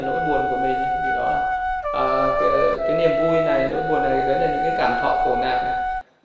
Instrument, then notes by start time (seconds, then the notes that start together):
flute
0.00 F#5
1.83 D5
2.77 E5
3.71 F#5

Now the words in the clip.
nỗi buồn của mình vì đó là à, cái, cái niềm vui này nỗi buồn này đấy là những cái cảm thọ khổ nạn này.